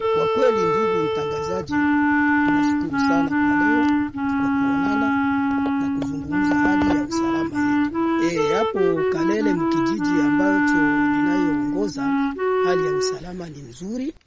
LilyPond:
\new Staff \with { instrumentName = "clarinet" } { \time 4/4 \tempo 4 = 146 a'1 | d'2. cis'4 | d'2 cis'2~ | cis'2.~ cis'16 d'8.~ |
d'4~ d'16 e'4 d'4 e'8.~ | e'16 a'4 g'8 fis'8 e'8 d'8 e'8.~ | e'16 d'2.~ d'8.~ | d'4 cis'4 fis'2 | }